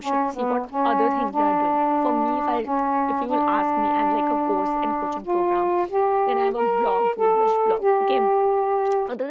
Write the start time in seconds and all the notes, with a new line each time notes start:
0.00 C#4
0.33 B3
0.69 C#4
1.30 D4
2.61 C#4
3.26 D4
5.22 F4
5.88 G4
6.54 A#4
7.15 A4
7.79 G4